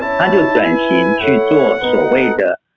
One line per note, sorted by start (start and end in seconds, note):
0.00 0.30 C#4
0.00 1.80 E4
0.00 0.60 C#5
0.00 0.61 A5
0.31 0.60 D#4
0.60 1.20 E4
0.60 1.21 B4
0.60 1.20 G#5
1.20 1.81 A3
1.20 1.80 C#5
1.20 2.40 F#5
1.80 2.41 B3
1.80 2.41 D#4
1.80 2.10 B4
2.10 2.40 A4